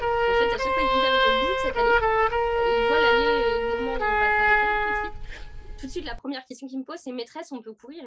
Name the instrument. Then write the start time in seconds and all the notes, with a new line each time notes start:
oboe
0.00 A#4
0.58 C5
1.75 A#4
2.01 A4
2.31 A#4
3.99 G#4